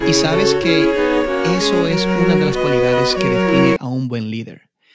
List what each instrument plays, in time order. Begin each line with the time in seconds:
0.00 cello C#3, viola E4, violin G#4 C#5
0.30 viola F#4, violin A4
0.63 cello C#4, viola E4, violin G#4
0.94 cello B3, viola D#4
1.24 cello A#3, viola C#4, violin F#4
1.57 cello G#3, violin G#4
1.88 cello F#3, viola F#4, violin A#4
2.53 cello B3, violin B4 D#5
3.15 cello F#3, violin A#4 C#5
3.46 viola E4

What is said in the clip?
Y sabes que eso es una de las cualidades que define a un buen líder.